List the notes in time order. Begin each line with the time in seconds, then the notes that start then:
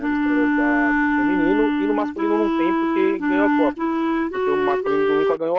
0.00 D4
2.15 E4
3.19 D4
3.76 E4
4.30 F#4
4.83 G4